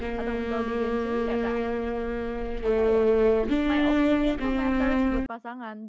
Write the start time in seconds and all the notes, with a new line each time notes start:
0.00 A#3
2.63 A3
3.49 D4
4.39 C4